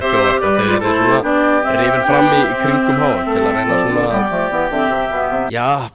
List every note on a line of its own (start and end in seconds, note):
0.00 0.41 C4
0.00 0.62 G4
0.00 0.40 C5
0.00 0.39 E5
0.39 0.83 G3
0.39 0.79 B4
0.39 0.80 D5
0.64 0.81 F4
0.79 1.22 A3
0.79 1.21 E4
0.79 1.20 A4
0.79 1.23 C5
1.21 1.62 B3
1.21 1.62 D4
1.21 3.26 G4
1.21 1.64 D5
1.62 2.03 C4
1.62 2.06 C4
1.62 2.02 E5
2.02 2.47 B3
2.02 2.45 D4
2.02 2.42 G5
2.42 4.10 C4
2.42 3.25 C4
2.42 3.65 E5
3.25 3.66 A3
3.25 4.08 A4
3.66 3.87 F3
3.66 4.68 D5
3.87 4.08 D3
4.08 4.30 G3
4.08 4.29 B3
4.08 5.50 G4
4.29 4.50 F3
4.29 4.49 A3
4.50 4.69 E3
4.50 4.71 B3
4.69 4.87 D3
4.69 5.10 C4
4.69 5.50 E5
4.87 5.08 C3
5.10 5.29 B2
5.10 5.50 B3
5.29 5.50 C3